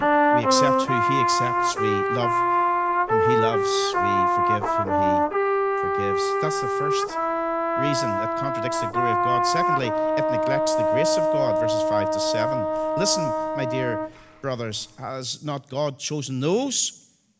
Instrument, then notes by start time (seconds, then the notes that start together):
trombone
0.00 D4
0.43 C4
0.87 F4
1.76 G4
2.21 F4
3.08 A4
3.51 G4
3.93 F4
4.64 E4
4.87 D4
5.31 G4
7.08 E4
8.93 F4
9.82 D#4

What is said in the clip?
we accept who He accepts, we love whom He loves, we forgive whom He forgives. That's the first reason it contradicts the glory of God. Secondly, it neglects the grace of God, verses 5 to 7. Listen, my dear brothers, has not God chosen those